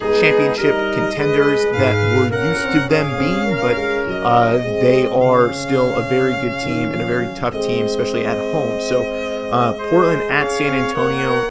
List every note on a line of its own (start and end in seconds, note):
0.00 0.58 G#3
0.00 0.59 B3
0.00 0.56 D#4
0.00 0.57 G#4
0.56 1.15 G3
0.56 1.16 D#4
0.56 1.14 A#4
0.56 1.72 D#5
1.15 1.72 G#3
1.15 2.30 G#4
1.15 2.30 B4
1.72 2.29 G#2
1.72 2.30 F5
2.29 2.58 A#3
2.29 4.61 C#4
2.29 2.87 A#4
2.29 2.89 F#5
2.63 2.87 C4
2.87 3.16 C#4
2.87 3.47 G#4
2.87 4.04 F5
3.16 3.44 C4
3.44 3.73 A#3
3.44 4.60 A#4
3.75 4.04 G#3
4.06 4.62 F#3
4.06 5.20 D#5
4.60 5.17 G#3
4.60 5.21 C4
4.60 9.78 G#4
5.17 6.62 C#3
5.17 7.49 C#4
5.17 7.51 F5
6.64 6.92 D#3
6.92 7.18 F3
7.18 7.47 F#3
7.49 10.40 G#3
7.49 9.79 C4
7.49 10.40 D#5
9.78 10.94 G#4
9.78 10.35 C5
10.38 10.66 C#4
10.38 11.49 C#5
10.38 10.94 F5
10.66 10.94 C4
10.94 11.49 A#3
10.94 11.49 A#4
10.94 11.49 F#5